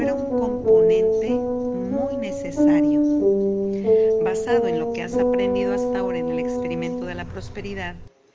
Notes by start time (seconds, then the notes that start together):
0.00 C#4
0.30 B3
0.64 A3
1.26 B3
1.91 C#4
2.56 D4
3.20 G3
3.84 A3
4.47 A#3
5.12 B3